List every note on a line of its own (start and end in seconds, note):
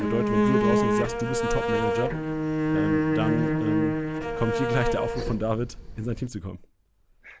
0.00 1.05 G#3
1.05 2.10 A#3
2.11 4.21 D#3
4.21 5.26 A#3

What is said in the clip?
Bedeutet, wenn du da draußen jetzt sagst, du bist ein Top-Manager, ähm, dann ähm, kommt hier gleich der Aufruf von David, in sein Team zu kommen.